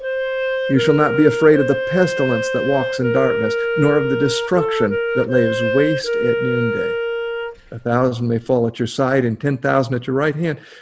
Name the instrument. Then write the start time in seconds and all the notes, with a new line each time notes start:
clarinet
0.00 C5
0.75 A#4
1.51 C5
3.00 A#4
4.52 A4
4.88 A#4
5.27 C5
6.03 A#4